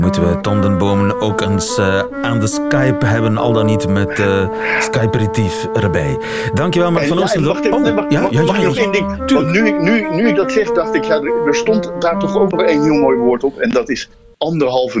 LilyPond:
\new Staff \with { instrumentName = "bassoon" } { \time 4/4 \tempo 4 = 144 g4 c'4 b4 a4 | b4 cis'4 d'2 | d2 a2~ | a1~ |
a2 d'2 | ais8 a8 g4 c'4 d'4 | dis'8 d'8 c'8 ais8 a4 ais4 | f4 g4 a4 ais4 | }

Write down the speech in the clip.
moeten we Tondenbomen ook eens eh, aan de Skype hebben, al dan niet met eh Skyperitief erbij. Dankjewel, Mark En van ja, en Oostendorp. wacht even, nee, mag, ja, mag- ja, mag ja, ik nog ja. één ding? Want nu, nu, nu ik dat zeg, dacht ik, ja, er, er stond daar toch ook nog één heel mooi woord op. En dat is anderhalve